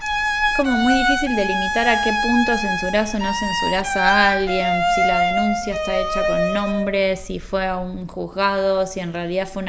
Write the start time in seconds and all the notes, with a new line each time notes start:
0.00 G#5
0.64 F#5
1.26 G#5
3.19 A#5
3.83 G5
4.46 F5
5.71 D#5